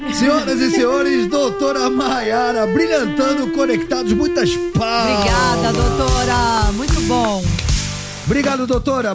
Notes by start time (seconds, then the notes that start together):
0.00 D4
0.45 E4
0.89 F4
1.29 G4
2.18 A4
3.02 D4
3.43 E4
3.87 F4
4.72 G4
6.87 E4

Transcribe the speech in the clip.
Senhoras e senhores, doutora Maiara, brilhantando, conectados, muitas palmas. Obrigada, doutora. Muito bom. Obrigado, doutora.